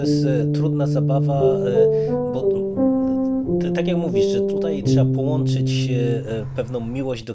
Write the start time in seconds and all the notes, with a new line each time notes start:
0.00 D3
1.39 G3
1.73 A3
2.07 B3
2.41 G3
2.76 C4
3.46 F3
4.12 G3
4.85 C3